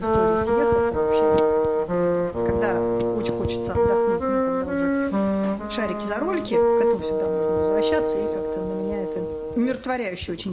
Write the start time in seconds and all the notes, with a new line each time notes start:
0.01 A3
0.46 A#3
0.93 D#3
1.87 F3
2.32 A#2
3.73 A#3
4.19 C4
4.65 C#4
5.11 G3
5.57 G#3
6.50 A#3
6.97 D#3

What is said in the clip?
история с Еха, это вообще это такое. Когда очень хочется отдохнуть, ну, когда уже шарики за ролики, к этому всегда можно возвращаться, и как-то на меня это умиротворяюще очень